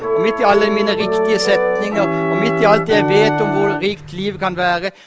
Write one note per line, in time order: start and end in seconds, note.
0.00 0.48 A3
0.00 0.97 E4
0.00 1.90 A4
0.00 0.95 C#5
0.49 0.96 G3
0.98 1.92 F#3
0.98 1.41 A3
0.98 1.91 D5
1.41 1.88 B3
1.91 2.88 E3
1.91 2.88 C#4
1.91 2.87 G4
1.91 2.87 E5
2.87 3.84 D3
2.87 3.83 D4
2.87 3.34 F#4
2.87 3.83 F#5
3.34 3.81 E4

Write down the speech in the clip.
og midt i alle mine riktige setninger og midt i alt det jeg vet om hvor rikt livet kan være,